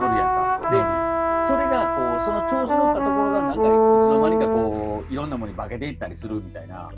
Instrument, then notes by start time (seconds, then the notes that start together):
trombone
0.00 F#4
0.62 E4
2.67 D4
2.96 C#4
3.54 A3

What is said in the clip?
乗るやんか。でそれがこう、その調子乗ったところが、なんかいつの間にかこう、いろんなものに化けていったりするみたいな。